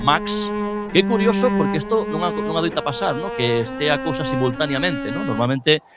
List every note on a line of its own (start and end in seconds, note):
0.00 0.89 G#3
0.91 1.79 G3
1.79 2.70 G#3
2.74 3.64 A#3
3.64 4.54 C4
4.54 5.45 C#4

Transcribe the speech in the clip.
Max Que é curioso porque isto non, non adoita pasar, no? que este a cousa simultaneamente. No? Normalmente